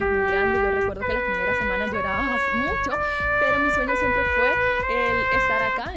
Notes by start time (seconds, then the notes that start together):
0.00 G4
1.00 B4
1.93 C#5
2.90 D5
3.87 B4
4.82 C5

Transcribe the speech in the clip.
es muy grande. Yo recuerdo que las primeras semanas lloraba mucho, pero mi sueño siempre fue el estar acá.